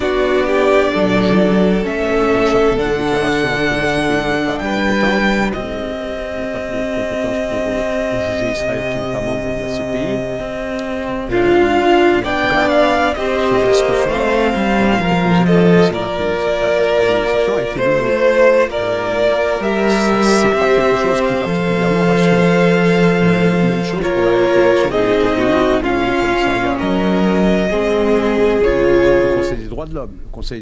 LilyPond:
<<
  \new Staff \with { instrumentName = "violin" } { \time 4/4 \tempo 4 = 65 d''2 e''4 fis''4~ | fis''4 g''4 dis''2~ | dis''1~ | dis''16 f''4 g''8 f''8 dis''4 f''8.~ |
f''8. dis''8 d''2 c''8.~ | c''16 d''4 e''4.~ e''16 f''4~ | f''2 cis''4 dis''4 | f''4 dis''2 cis''4 | }
  \new Staff \with { instrumentName = "violin" } { \time 4/4 fis'8 g'8 a'2.~ | a'4 b'4 g'2~ | g'1~ | g'16 f'4 d''4 c''4.~ c''16~ |
c''16 ais'8 a'8 ais'2 c''8.~ | c''16 ais'2 c''4.~ c''16~ | c''2 ais'4 gis'8 fis'8 | f'4 ais'4 gis'2 | }
  \new Staff \with { instrumentName = "viola" } { \time 4/4 d'2 cis'4 d'4~ | d'2 c'2~ | c'1~ | c'16 f'4 d'4 g'4 c'8.~ |
c'16 f'2.~ f'8.~ | f'4~ f'16 g'2 a'8.~ | a'2 f'4 dis'4 | cis'2 c'4 f'4 | }
  \new Staff \with { instrumentName = "cello" } { \time 4/4 b4 fis4 a4 d4~ | d4 g4 c'2~ | c'4~ c'16 c2 c'8.~ | c'16 d'4 b4 c'8 ais8 a8 g16~ |
g16 f4 ais2 a8.~ | a16 ais4 g4 c'4 f8.~ | f2 ais4 c'4 | cis'4 fis4 gis4 cis4 | }
>>